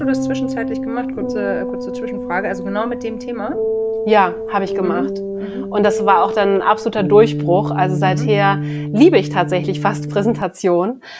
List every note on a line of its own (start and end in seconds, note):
0.00 1.15 C4
1.19 3.50 B3
3.51 4.65 A3
4.65 5.80 G3
5.80 6.95 A3
6.98 10.42 D3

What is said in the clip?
du das zwischenzeitlich gemacht? Kurze, kurze Zwischenfrage. Also genau mit dem Thema? Ja, habe ich mhm. gemacht. Mhm. Und das war auch dann ein absoluter Durchbruch. Also mhm. seither mhm. liebe ich tatsächlich fast Präsentation.